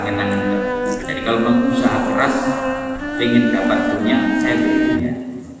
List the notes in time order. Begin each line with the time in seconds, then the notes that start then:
0.00 B3
1.01 C4
2.99 D4
4.00 D#4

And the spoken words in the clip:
angin-angin jadi kalau mau usaha keras ingin dapat dunia saya beri dunia.